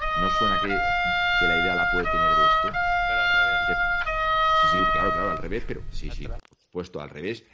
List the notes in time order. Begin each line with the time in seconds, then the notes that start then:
0.00 D#5
0.68 F5
2.03 D#5
2.72 F5
4.05 D#5